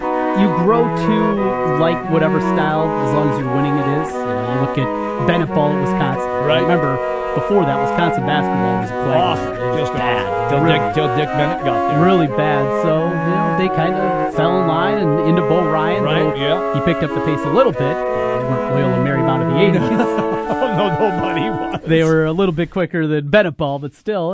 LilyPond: <<
  \new Staff \with { instrumentName = "flute" } { \time 4/4 \tempo 4 = 88 b'4. cis''8 dis''4 cis''4 | b'4 cis''4 dis''2 | cis''4 dis''2 f''4 | fis''4 dis''2 f''4 |
fis''4 f''4 dis''4 gis''4 | fis''4 e''4 dis''2 | e''4 cis''4 dis''4 e''4~ | e''4 cis''4 fis''2 | }
  \new Staff \with { instrumentName = "saxophone" } { \time 4/4 fis'4 gis'8 ais'8 b'4 ais'4 | gis'4 fis'2 b'4 | ais'4 b'2. | ais'4 fis'4 b'2 |
cis''8 dis''8 cis''4 c''4 cis''4~ | cis''8 c''8 cis''4 c''2 | cis''4 gis'8 ais'8 b'2 | a'8 gis'8 a'2. | }
  \new Staff \with { instrumentName = "saxophone" } { \time 4/4 dis'4 e'4 fis'4. e'8 | dis'4 cis'4 b8 cis'8 dis'8 f'8 | fis'2. gis'4 | cis'4 b4 fis'4 gis'4 |
fis'8 dis'8 f'8 fis'8 gis'4 cis'4 | fis'4 gis'2.~ | gis'4 e'4 fis'4 b4 | e'2 d'4 e'4 | }
  \new Staff \with { instrumentName = "cello" } { \time 4/4 b4 e4 b,4 fis4 | gis4 ais4 b4 gis4 | fis4 b4 ais4 gis4 | fis4 b8 cis'8 b4 ais8 gis8 |
ais8 c'8 cis'4 gis4 e4 | dis4 cis4 gis2 | cis'2 b8 a8 gis8 fis8 | e4 a4 d'2 | }
>>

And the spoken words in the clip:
you grow to like whatever style as long as you're winning. It is. You know, you look at Bennett ball at Wisconsin. Right. Remember before that, Wisconsin basketball was a quagmire. Awful, It was just bad. awful. Till really, Dick, till Dick Bennett got there. really bad. So you know they kind of fell in line and into Bo Ryan. Right, yeah. he picked up the pace a little bit. They weren't Loyola Marymount of the '80s. oh no, nobody was. they were a little bit quicker than Bennett ball, but still.